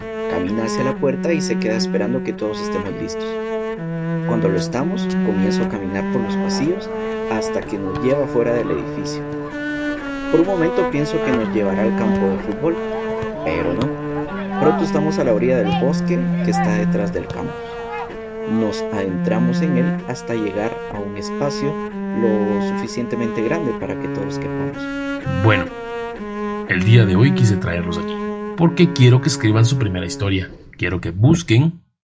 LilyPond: \new Staff \with { instrumentName = "cello" } { \time 4/4 \tempo 4 = 63 a8 gis8 fis4. gis8 a4 | e4 fis4 g4 a4 | d2 d'8 cis'8 b8 a8 | g4 a4 d4 g4 |
f2 ais4 a4 | f4 ais4 gis4 g4 | gis4 cis4 cis'8 c'8 ais8 gis8 | fis4 gis4 cis2 | }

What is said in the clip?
camina hacia la puerta y se queda esperando que todos estemos listos. Cuando lo estamos, comienzo a caminar por los pasillos hasta que nos lleva fuera del edificio. Por un momento pienso que nos llevará al campo de fútbol, pero no. Pronto estamos a la orilla del bosque que está detrás del campus. Nos adentramos en él hasta llegar a un espacio lo suficientemente grande para que todos quepamos. Bueno, el día de hoy quise traerlos aquí, porque quiero que escriban su primera historia. Quiero que busquen